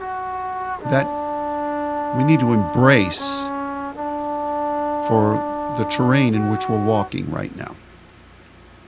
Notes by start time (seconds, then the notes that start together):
0.00 F#4
0.80 D4
3.18 C#4
3.95 D4
6.32 F#4